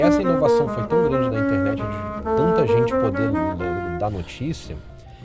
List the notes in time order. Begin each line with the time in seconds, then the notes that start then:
0.00 D4
0.22 C4
0.43 A#3
0.65 G#3
0.89 A#3
1.10 C4
1.32 C#4
1.77 G#3
2.23 A3
2.66 A#3
2.89 C4
3.12 C#4
3.32 D#4
3.59 F4